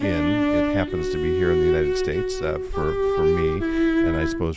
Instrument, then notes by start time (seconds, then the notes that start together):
viola
0.00 D4
0.88 F#4
2.72 G4
3.59 E4